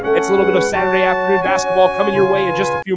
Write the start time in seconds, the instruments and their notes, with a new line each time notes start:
0.00 tuba A3, trombone C#4, horn A4, trumpet F#5
0.36 tuba G#3, horn B4
0.72 tuba F#3, trombone F#4, horn C#5, trumpet A5
1.42 tuba C#4, trumpet G#5
2.13 tuba C#3, trombone F4
2.47 horn B4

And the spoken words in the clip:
It's a little bit of Saturday afternoon basketball coming your way in just a few